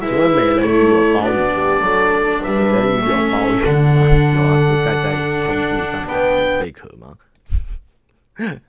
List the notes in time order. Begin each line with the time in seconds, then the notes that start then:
0.00 G#3 E4 B4 E5
0.61 A3 A4 C#5
1.19 B3 D4 F#4 D5
1.53 G4
1.81 F#3 A4
2.41 G3 B4 E5
3.01 A3 C#4
3.07 A4
3.63 D3 D4 F#5
5.47 D4
6.05 B3 B4 G5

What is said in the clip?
请问美人鱼有鲍鱼吗？美人鱼有鲍鱼吗？有啊，不盖在胸部上两个贝壳吗？